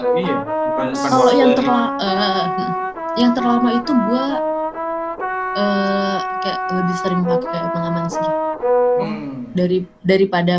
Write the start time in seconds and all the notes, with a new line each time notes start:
0.00 B3
0.24 C#4
0.46 D#4
0.91 C#4
1.15 B3
1.60 C#4
2.05 F#4
2.95 E4
3.39 F#4
3.84 E4
4.29 D#4
4.73 E4
5.20 F#4
7.23 B3
7.43 E4
8.13 D#4
8.61 B3